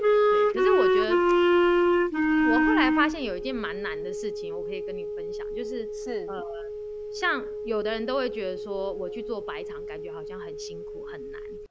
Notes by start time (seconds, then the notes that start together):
0.00 G#4
0.54 F#4
1.07 F4
2.10 D#4
3.12 G#4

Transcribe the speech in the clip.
对，可是我觉得，我后来发现有一件蛮难的事情，我可以跟你分享，就是是呃，像有的人都会觉得说，我去做白场，感觉好像很辛苦很难。